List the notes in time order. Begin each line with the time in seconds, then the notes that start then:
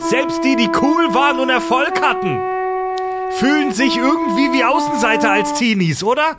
0.00 E4
1.86 F#4
3.75 E4
4.68 D4